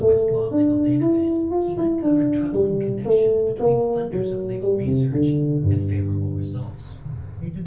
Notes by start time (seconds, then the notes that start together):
0.00 A3
0.51 D4
1.00 E4
1.51 F4
1.77 E4
2.02 D4
2.52 G3
3.05 A3
3.59 A#3
4.12 F#3
4.62 G3
4.85 C3
5.12 D3
5.62 G2